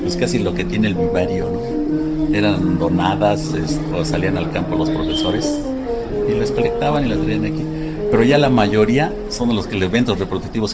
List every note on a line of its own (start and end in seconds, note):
0.00 0.94 F3
0.95 1.88 A#3
1.88 4.68 D#3
4.68 5.38 D#4
5.41 5.63 D4
5.63 5.85 C4
5.85 6.09 A#3
6.10 6.56 G#3
6.56 7.02 A#3
7.05 7.96 D#3
7.96 9.36 G#3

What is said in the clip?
pues casi lo que tiene el vivario, ¿no? Eran donadas o salían al campo los profesores y las colectaban y las traían aquí pero ya la mayoría son los eventos reproductivos